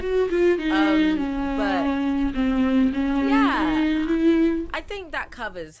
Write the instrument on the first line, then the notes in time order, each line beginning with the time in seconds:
viola
0.00 F#4
0.30 F4
0.58 D#4
1.16 C#4
2.34 C4
2.93 C#4
3.53 D#4
4.07 E4